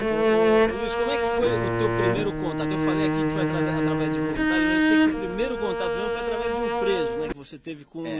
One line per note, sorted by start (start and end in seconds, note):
0.00 0.69 A3
0.69 1.42 A#3
1.44 2.16 A#2
2.16 4.36 D#3
4.36 5.09 D#4
5.10 7.29 A#3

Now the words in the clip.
Ô, ô, ô, Luiz, como é que foi o teu primeiro contato? Eu falei aqui que foi atra- através de voluntários, mas eu sei que o primeiro contato mesmo foi através de um preso, né, que você teve com É.